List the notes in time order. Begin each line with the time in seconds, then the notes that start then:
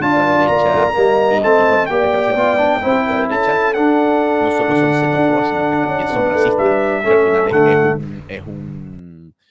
0.00 D4 F4 D5 A5
0.47 A#3 A#5
0.74 A3 A#3
0.92 G3 A#3 D#5
1.43 A3 C4 A5
1.86 A#3 G4 D5 G5
2.34 B3 F4
2.57 D4
2.81 C4 E4 C5
3.07 A#4
3.30 C#4 A4 A5
3.73 D4 F#5
4.68 D3
5.15 D4
5.86 C#4
6.10 B3 B4
6.34 A3
6.58 G3 E5
7.03 A3 C#4 A4
7.51 D3 A3 F#5